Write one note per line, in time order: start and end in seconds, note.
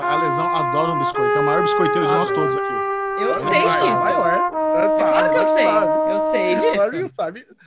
0.01 1.14 F4
1.14 2.27 G#4
2.27 3.40 G4
3.41 4.51 F4
4.51 6.76 D#4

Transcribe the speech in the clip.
A lesão adora um biscoito. É o maior biscoiteiro de nós todos aqui. Eu Não sei disso. Maior. É, É sabe, claro que eu sei. sabe. Eu sei disso. Claro que sabe.